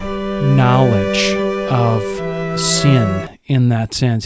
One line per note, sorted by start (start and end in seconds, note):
0.00 2.16 G3
0.00 3.27 G4
0.00 2.72 B4
0.00 2.15 D5
2.17 3.27 E3
2.17 3.26 E5
2.72 3.27 C#5